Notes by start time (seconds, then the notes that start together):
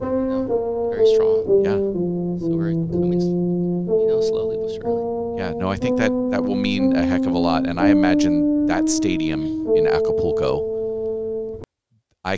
0.00 C4
0.48 A#3
0.96 A3
1.47 G3
1.94 F3
2.40 E3
2.93 F3
3.87 A3
4.83 A#3
5.81 B3
6.77 C4
7.79 D4
8.71 D#4
9.65 A3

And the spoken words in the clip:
You know, very strong. Yeah. So we're coming, you know, slowly but surely. Yeah, no, I think that that will mean a heck of a lot, and I imagine that stadium in Acapulco. I